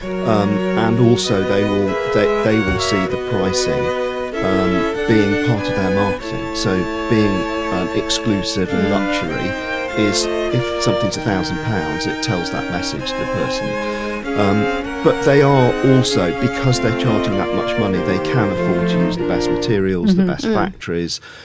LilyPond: <<
  \new Staff \with { instrumentName = "violin" } { \time 4/4 \tempo 4 = 97 cis''2 dis''4 e''4 | fis''8 e''8 dis''2 e''4 | fis''4 gis''4 a''2~ | a''2 f''4 g''4 |
f''8 dis''8 d''4 g''2~ | g''4 gis''2 f''4 | fis''2 f''4. dis''8 | d''4 c''2 ais'4 | }
  \new Staff \with { instrumentName = "violin" } { \time 4/4 ais'2 b'2 | cis''4 b'2 a'4~ | a'4 b'4 cis''2~ | cis''2 a'8 b'8 c''4~ |
c''4 ais'2.~ | ais'4 c''2 gis'4 | ais'4 gis'2 f'4~ | f'4 g'4 f'8 dis'8 d'4 | }
  \new Staff \with { instrumentName = "viola" } { \time 4/4 fis'2. gis'4 | fis'2. e'4 | d'2 e'2~ | e'2 d'4 dis'4 |
f'2 dis'2~ | dis'2. cis'4~ | cis'4 dis'4 cis'4 c'4 | ais2 a4 f4 | }
  \new Staff \with { instrumentName = "cello" } { \time 4/4 fis2 b4 ais8 gis8 | ais4 b2 cis'4 | d'4 b4 a2~ | a2 d'4 c'8 ais8 |
a4 ais4 dis4 dis'4 | cis'4 c'4 gis4 cis'8 c'8 | ais4 c'4 cis'4 a4 | ais4 dis4 f4 ais,4 | }
>>